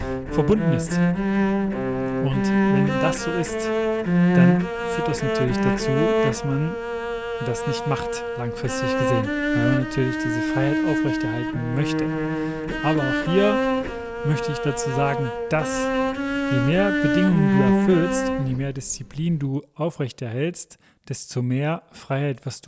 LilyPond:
\new Staff \with { instrumentName = "cello" } { \time 4/4 \tempo 4 = 104 c8 d8 e8 f8 g4 c4 | g4 c'8 ais8 a4 f4 | ais4 a8 g8 a4 ais4~ | ais2. c'4 |
d'4 dis'2. | dis2 dis'8 d'8 c'4 | ais2. c'4 | cis'4 d'4 g4 c'4 | }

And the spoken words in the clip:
verbunden ist. Und wenn das so ist, dann führt das natürlich dazu, dass man das nicht macht, langfristig gesehen, weil man natürlich diese Freiheit aufrechterhalten möchte. Aber auch hier möchte ich dazu sagen, dass je mehr Bedingungen du erfüllst und je mehr Disziplin du aufrechterhältst, desto mehr Freiheit wirst